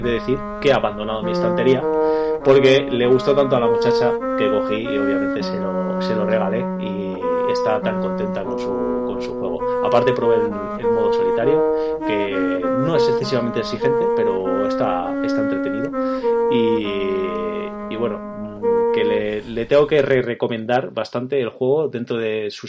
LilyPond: \new Staff \with { instrumentName = "bassoon" } { \time 4/4 \tempo 4 = 100 gis2 f4 dis4 | cis4 gis4 ais4 c'4 | cis'4 fis2. | b4 fis4 b,2 |
b4 ais8 gis8 ais4 dis4 | dis'8 cis'8 c'8 ais8 gis4 ais4 | c'4 cis'4. c'8 ais4 | gis2. ais4 | }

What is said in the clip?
de decir que he abandonado mi estantería porque le gustó tanto a la muchacha que cogí y obviamente se lo, se lo regalé y está tan contenta con su, con su juego. Aparte probé el, el modo solitario, que no es excesivamente exigente, pero está, está entretenido. Y, y bueno, mm, que le, tengo que recomendar bastante el juego dentro de su